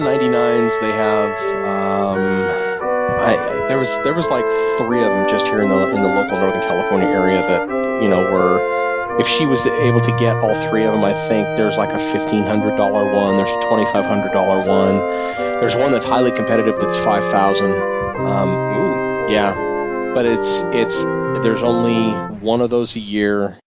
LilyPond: <<
  \new Staff \with { instrumentName = "trumpet" } { \time 4/4 \tempo 4 = 86 e''2. fis''4 | d''4 e''4 c''4 d''4 | e''8 f''8 g''4 f''4 e''4 | f''4 d''2 g''4~ |
g''2~ g''8 gis''8 ais''4 | g''4 f''2 dis''4 | d''2 c''2~ | c''4 ais'2 a'4 | }
  \new Staff \with { instrumentName = "horn" } { \time 4/4 cis''1 | b'2 a'4 g'4~ | g'4 a'4. ais'8 c''4~ | c''4 ais'2.~ |
ais'2 c''4 d''4 | dis''2 d''4 c''4~ | c''4 b'4 g'2 | f'4 g'2 f'4 | }
  \new Staff \with { instrumentName = "trombone" } { \time 4/4 a'2. ais'4 | fis'4 e'2 d'4 | c'8 d'8 e'4 d'4 g'4 | f'2. dis'4~ |
dis'2. f'4 | dis'8 d'8 c'4 g'2 | gis'4 g'8 f'8 dis'2 | d'8 c'8 d'4 c'2 | }
  \new Staff \with { instrumentName = "tuba" } { \time 4/4 a2 g4 fis4 | b4 gis4 a4 b4 | c'4 cis'4 d'4 c'8 ais8 | a4 ais4 ais,4 dis4~ |
dis4 dis'4 c'4 ais4 | c'8 ais8 a4 b4 c'4 | f4 g4 c4 c'8 ais8 | gis4 g8 f8 e8 c8 f4 | }
>>